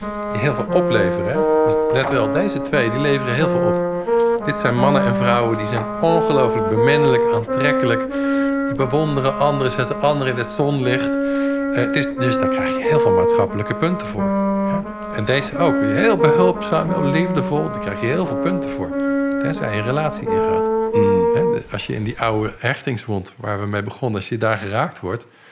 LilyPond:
\new Staff \with { instrumentName = "bassoon" } { \time 4/4 \tempo 4 = 89 gis4 f4 dis4 cis4 | gis4 f4 ais8 gis8 g4 | gis4 a4 ais4 c'4 | cis'4 gis2. |
cis'2 c'4 ais4 | gis4 g4 gis4 cis'4 | ais8 gis8 fis4 gis4 cis4 | cis'4 gis4 a4 ais4 | }